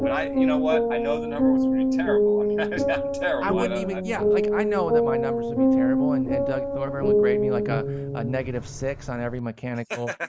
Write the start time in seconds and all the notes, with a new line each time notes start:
0.00 C#4
0.34 C4
0.69 A#3
1.38 C4
2.05 G#3
2.76 C#4
3.47 F#3
4.18 G#3
4.87 A#3
5.56 C4
6.28 C#4
7.01 G#3
7.66 C#3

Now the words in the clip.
But I, you know what? I know the numbers would be terrible. I mean, I'm terrible. I wouldn't I even. I, yeah, like I know that my numbers would be terrible, and, and Doug Thorburn would grade me like a, a negative six on every mechanical